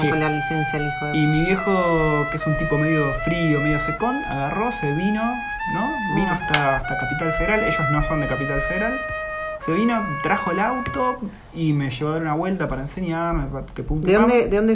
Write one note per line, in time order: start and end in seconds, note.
0.00 0.78 G5
0.78 1.57 F#5
1.57 2.37 E5
2.39 3.17 D#5
3.17 3.97 E5
3.99 5.59 G#5
5.59 6.39 A5
6.39 6.79 G#5
6.83 7.20 F#5
7.20 8.00 E5
8.00 9.60 D#5
9.60 11.20 C#5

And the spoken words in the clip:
sacó la licencia el hijo de... Y mi viejo, que es un tipo medio frío, medio secón, agarró, se vino, ¿no? Vino Mm. hasta, hasta Capital Federal. Ellos no son de Capital Federal. Se vino, trajo el auto y me llevó a dar una vuelta para enseñarme que pum, ¿De dónde, ¿De dónde